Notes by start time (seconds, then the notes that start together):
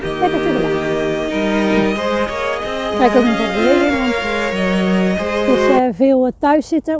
0.00 D#3 A#3 G4 D#5
1.28 G3 D#4 A#4
1.96 G#3 G#4 C5
2.27 A#3 C#5
2.59 C4 D#5
2.92 G#3
3.25 C#4 F5
3.54 C4 F4
3.87 A#3 A#4 C#5
4.22 G#3
4.52 F#3 D#5
5.17 G#3 G#4 C5
5.49 F#4